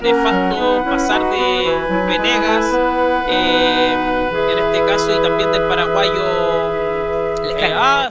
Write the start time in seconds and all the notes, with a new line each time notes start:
0.00 A#3 C#4 A#4 F#5
0.30 F#3
0.55 B3 D#4 B4
0.82 C#4 E4
1.08 D#4 F#4
1.36 B3
1.63 E3 G#5
1.87 F#3 E4
2.02 D#4
2.17 G#3 E4
2.44 A3
2.69 B3 F#5
3.25 B2 D#4
4.30 E3 G#4 E5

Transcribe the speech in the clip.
nefasto pasar de Venegas, en este caso, y también del paraguayo. Mm, eh, ah,